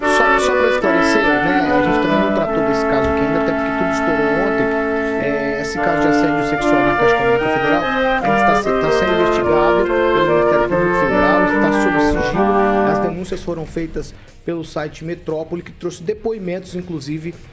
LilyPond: <<
  \new Staff \with { instrumentName = "flute" } { \time 4/4 \tempo 4 = 146 d''2 e''4 fis''4~ | fis''4 e''2.~ | e''1~ | e''2 f''2~ |
f''2 g''4 gis''8 g''8 | f''4 dis''2 d''4 | c''4 d''4 c''4 d''4 | ais'4 a'8 b'8 g'2 | }
  \new Staff \with { instrumentName = "oboe" } { \time 4/4 a'4 b'4 a'2 | b'2 a'2~ | a'1~ | a'1 |
d''2 dis''2 | d''4 c''2 ais'4 | c''4. ais'8 a'2~ | a'8 g'4 fis'8 d'2 | }
  \new Staff \with { instrumentName = "clarinet" } { \time 4/4 fis'2 e'4 d'4~ | d'2 cis'2~ | cis'1~ | cis'2 d'2 |
f'4 ais'2 c''4 | ais'8 gis'8 g'4 f'2~ | f'2. d'4~ | d'2 ais2 | }
  \new Staff \with { instrumentName = "bassoon" } { \time 4/4 d'8 cis'8 b4 cis'4 d'8 cis'8 | b8 a8 g4 a2~ | a1~ | a2 d2 |
d'4 ais4 dis'8 d'8 c'4 | g4 c'8 ais8 a4 ais4 | a4 ais4 f4 fis4 | g4 d4 g2 | }
>>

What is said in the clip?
Só, só para esclarecer, né? A gente também não tratou desse caso aqui ainda, até porque tudo estourou ontem. É, esse caso de assédio sexual na Caixa Econômica Federal ainda está, está sendo investigado pelo Ministério Público Federal, está sob sigilo. As denúncias foram feitas pelo site Metrópole, que trouxe depoimentos, inclusive,